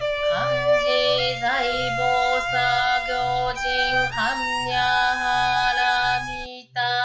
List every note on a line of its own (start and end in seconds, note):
0.00 1.17 D5
1.17 3.52 F5
3.55 4.11 G5
4.11 4.70 A#5
4.70 6.46 G#5